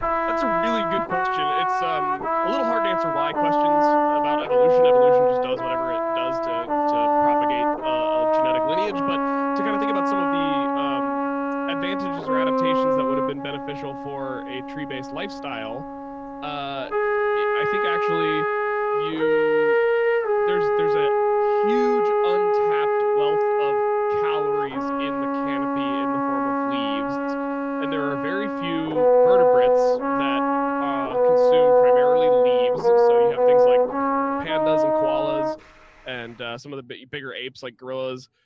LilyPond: \new Staff \with { instrumentName = "trombone" } { \time 4/4 \tempo 4 = 54 e'4 fis'4 e'4 d'4 | b4 e'4 d'4 dis'4 | cis'2. c'4 | cis'2.~ cis'16 gis'8.~ |
gis'4~ gis'16 ais'4 gis'4.~ gis'16~ | gis'2~ gis'16 cis'4.~ cis'16~ | cis'2 b4 cis'4 | b4. ais8 b8 cis'8 dis'4 | }